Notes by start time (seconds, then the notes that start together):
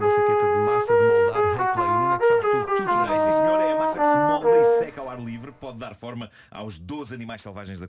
0.00 G#4
0.87 A#4
1.34 G#4
1.58 F#4
1.76 F4
2.20 A#4
2.42 G#4
2.67 G4
2.87 F4
3.08 D#4
3.97 D4
4.41 A#3